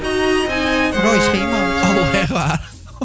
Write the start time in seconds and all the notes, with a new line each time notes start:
0.00 D#4 F#4 D#5 A#5
0.46 C4 D#4 G#5
0.91 G#3 G#4 C5 F#5
1.35 C#4 C#5 F5